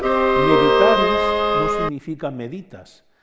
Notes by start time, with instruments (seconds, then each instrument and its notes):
0.00 bassoon C4, clarinet G4, oboe C5, flute D#5
0.48 bassoon A#3
0.96 bassoon G#3, clarinet G#4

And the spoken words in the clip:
Meditaris no significa meditas,